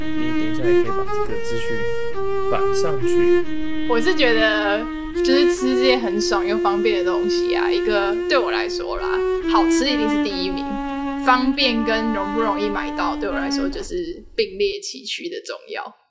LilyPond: \new Staff \with { instrumentName = "viola" } { \time 4/4 \tempo 4 = 140 dis'4. f'8 g'8 gis'8 ais'4~ | ais'4 g'2 f'4 | dis'1 | f'4 fis'4 f'2~ |
f'1~ | f'4 fis'4 e'4 d'4 | cis'2. d'4~ | d'2. cis'4 | }